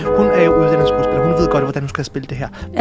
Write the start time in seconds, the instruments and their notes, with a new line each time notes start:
0.00 tuba G#3, trombone B3, horn D#4, trumpet G#4